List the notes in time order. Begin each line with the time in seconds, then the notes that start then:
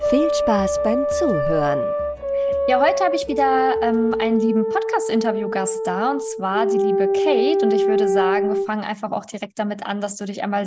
0.00 D5
2.19 C#5
3.27 A4
6.50 G4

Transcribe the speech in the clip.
Viel Spaß beim Zuhören. Ja, heute habe ich wieder ähm, einen lieben Podcast-Interview-Gast da, und zwar die liebe Kate. Und ich würde sagen, wir fangen einfach auch direkt damit an, dass du dich einmal